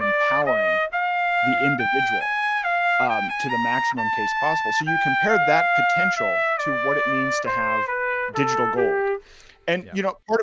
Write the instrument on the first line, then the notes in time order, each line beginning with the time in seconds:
trumpet
0.00 D5
0.45 D#5
0.92 F5
1.78 G5
2.21 G#5
2.64 F5
3.09 G5
3.29 G#5
3.49 A#5
3.97 A5
4.85 G5
5.28 F5
6.16 E5
6.58 D5
7.45 C5
7.87 B4
8.34 A4
8.77 G4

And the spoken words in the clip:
empowering the yeah. individual um, to the maximum case possible. So you compare that potential to what it means to have digital gold. And yeah. you know, part